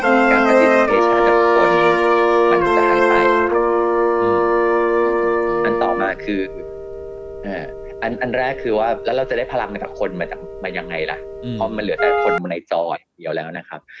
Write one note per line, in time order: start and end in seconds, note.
0.00 0.88 A3
0.00 0.89 C4
0.00 0.87 C5
0.00 0.45 F5
0.45 0.87 D#5
0.87 2.62 A#3
0.87 6.10 F4
0.87 2.61 A#4
0.87 2.61 D5
2.61 3.49 A3
2.61 3.48 C5
2.61 3.49 C5
3.49 6.09 A#3
3.49 12.38 A#4
3.49 6.10 D5
6.09 12.38 D#3
6.09 11.97 G4
6.09 11.97 D#5
11.97 12.38 G#4
11.97 12.38 F5